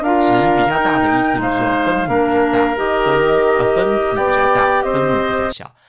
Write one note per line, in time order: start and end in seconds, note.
0.00 0.69 D4
0.00 0.69 F4
0.00 1.41 A#4
0.00 0.70 F5
0.69 1.37 D#4
0.69 2.07 D#4
0.69 1.39 G5
1.37 2.06 G#3
1.37 2.08 C5
1.37 2.77 F5
2.07 2.76 A#3
2.07 2.75 D4
2.07 4.15 A#4
2.75 4.15 D#3
2.75 5.51 G4
2.75 4.15 D#5
4.16 4.83 B3
4.16 4.84 D5
4.16 4.82 G5
4.82 5.52 C4
4.82 5.52 C5
4.82 5.51 D#5